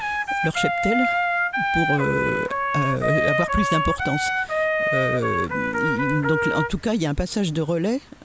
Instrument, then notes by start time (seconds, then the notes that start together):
trumpet
0.00 G#5
0.27 G5
0.54 F5
1.52 G5
1.98 B4
2.48 C#5
3.00 D#5
3.47 C#5
3.98 F#5
4.48 D#5
5.21 C#5
5.50 B4
5.73 A#4
5.97 B4
6.23 A#4